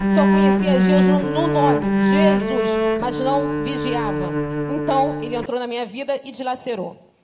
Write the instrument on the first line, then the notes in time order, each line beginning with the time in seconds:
cello
0.00 G3
0.59 F#3
1.21 D3
1.81 G3
2.40 A3
3.00 D3